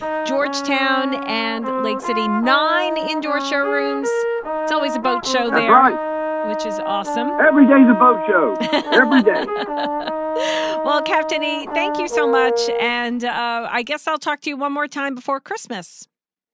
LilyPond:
\new Staff \with { instrumentName = "trombone" } { \time 4/4 \tempo 4 = 149 dis'4 cis'2. | c'4 f'4 dis'2 | cis'4 gis'4 ais'4 dis'4~ | dis'8 f'8 c'8 cis'4 dis'4.~ |
dis'4. d'4 dis'4.~ | dis'2 d'4 dis'8 gis'8 | d'4 dis'2.~ | dis'4 d'4 ais2 | }